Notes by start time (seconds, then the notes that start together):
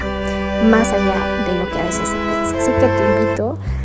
0.00 G3 G4 B4 D5
1.68 G#3 E4 E5
2.53 A3 A4 C5